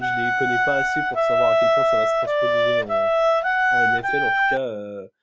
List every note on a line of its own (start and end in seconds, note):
0.00 1.14 F#5
1.14 2.26 E5
2.26 2.83 D5
2.88 3.43 E5
3.43 4.00 F#5
4.02 4.57 G5